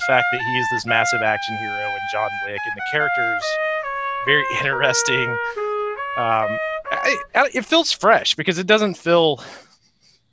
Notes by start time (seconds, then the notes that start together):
0.00 F5
0.38 A5
0.87 F5
1.24 G5
2.55 G#5
2.78 F#5
2.98 F5
3.41 D#5
3.83 C#5
4.25 C5
4.70 A#4
5.56 G#4
5.96 C#5
6.40 D#5
6.85 C#5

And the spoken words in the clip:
fact that he is this massive action hero and John Wick, and the characters very interesting. Um, I, I, it feels fresh because it doesn't feel.